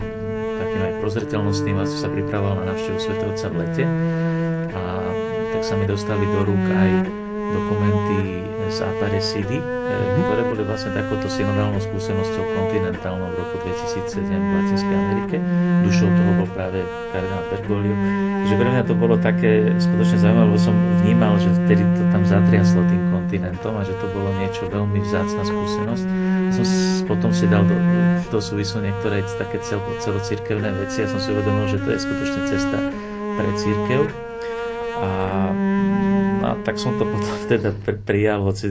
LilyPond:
\new Staff \with { instrumentName = "cello" } { \time 4/4 \tempo 4 = 51 a4 d4 a4 e4 | a4 gis8 fis8 gis4 a4 | b4 c'4 a4 ais4 | g4 f4 ais4 g4 |
f1 | ais4 gis4 fis4 f4 | ais2 c'4 cis'4 | gis4 ais4 g4 gis4 | }